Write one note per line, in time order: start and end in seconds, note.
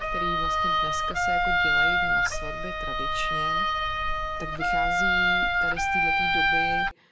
0.00 1.14 D#5
1.14 2.29 F5
2.30 4.59 D#5
4.59 5.74 F5
5.75 6.91 G5